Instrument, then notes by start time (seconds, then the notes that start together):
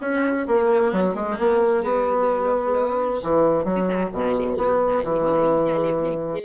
bassoon
0.01 C#4
0.47 A#3
0.92 F#3
1.14 G#3
1.38 A#3
1.83 B3
3.22 E3
3.64 F#3
4.12 B2
4.57 B3
5.03 E3